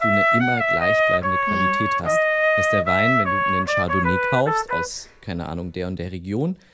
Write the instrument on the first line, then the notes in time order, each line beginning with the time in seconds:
trumpet
0.00 E5
0.40 F#5
0.60 E5
0.80 D#5
1.22 C#5
2.05 D#5
2.85 E5
3.24 C#5
3.66 D5
3.88 C#5
4.04 B4
4.46 A4
4.69 B4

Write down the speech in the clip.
du eine immer gleichbleibende Qualität klar. hast. Dass der Wein, wenn du einen Chardonnay kaufst aus, keine Ahnung, der und der Region,